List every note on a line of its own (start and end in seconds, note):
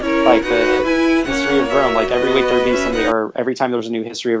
0.00 0.42 C#4
0.00 0.43 E4
0.00 0.43 A#4
0.00 0.41 C#5
0.41 0.83 D#4
0.41 0.85 F#4
0.41 1.26 B4
0.41 0.83 F#5
0.83 1.25 E4
0.83 1.24 G#5
1.24 2.09 A#3
1.24 1.67 C#4
1.24 2.09 C#5
1.24 1.65 F#5
1.68 2.93 F#4
1.68 2.09 E5
2.09 2.71 B3
2.09 3.12 B4
2.09 2.71 D#5
2.71 2.91 C#4
2.71 2.92 E5
2.92 3.12 D#4
2.92 3.12 F#5